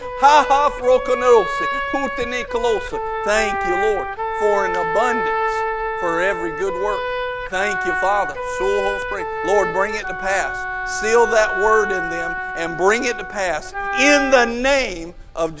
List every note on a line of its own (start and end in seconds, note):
0.00 0.82 B4
0.82 2.48 C#5
2.48 2.89 B4
2.91 3.33 A4
3.33 4.16 G4
4.16 6.66 A4
6.66 7.49 B4
7.51 8.34 F#4
8.34 9.17 B4
9.17 10.01 A4
10.01 13.72 F#4
13.72 14.55 G4